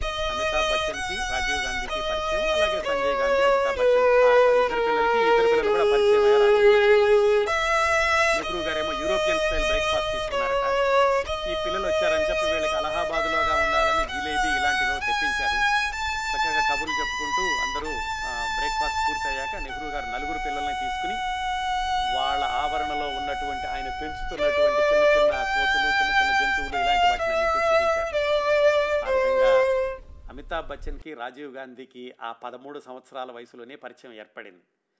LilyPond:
\new Staff \with { instrumentName = "violin" } { \time 4/4 \tempo 4 = 64 dis''4 fis''4 dis''4 cis''4 | b'4 ais'4 gis'2 | e''4 dis''2 cis''4 | dis''2 e''4 fis''4 |
gis''4 a''4 b''4 a''4~ | a''4 fis''2.~ | fis''2 d''4 g''4~ | g''8 f''8 e''4 d''4 c''4 | }